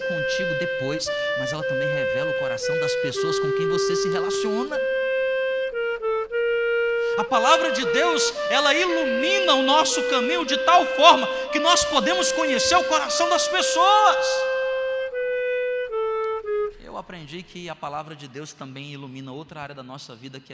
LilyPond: \new Staff \with { instrumentName = "clarinet" } { \time 4/4 \tempo 4 = 115 c''2 d''4 c''4~ | c''4 b'4 g'2~ | g'4 c''2 ais'8 a'8 | ais'2 c''4 ais'4 |
d''4 c''2 b'4 | c''2 d''4 c''4~ | c''4 d''4 c''2~ | c''4 b'4. a'4 gis'8 | }